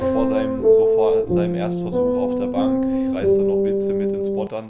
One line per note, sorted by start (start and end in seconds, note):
0.00 0.62 C4
0.62 1.25 A3
1.28 1.92 F3
1.92 2.54 B3
2.54 3.18 C4
3.21 4.47 G3